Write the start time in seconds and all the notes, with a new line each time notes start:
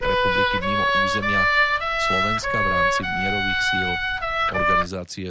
0.01 B4
0.61 C#5
1.21 D5
1.80 E5
2.42 C#5
3.02 F#5
4.21 E5
4.53 D5